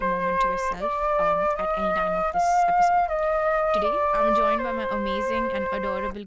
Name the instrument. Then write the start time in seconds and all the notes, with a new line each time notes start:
flute
0.00 C5
0.79 D5
1.55 D#5
2.32 F5
3.08 D#5
3.83 D5
4.58 C5